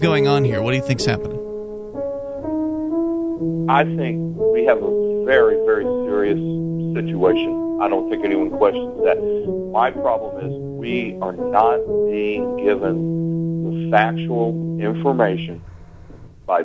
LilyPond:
\new Staff \with { instrumentName = "tuba" } { \time 4/4 \tempo 4 = 124 gis4 cis'4 gis2 | cis'4 dis'4 e'4 e4~ | e4 a4 gis4 a4 | b4 e2 e'4~ |
e'4 dis'8 cis'8 b8 a8 gis8 fis8~ | fis8 cis'4 cis4 fis4 b8 | a8 gis4 b4 e4.~ | e1 | }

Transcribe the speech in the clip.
going on here? What do you think's happening? I think we have a very, very serious situation. I don't think anyone questions that. My problem is we are not being given the factual information by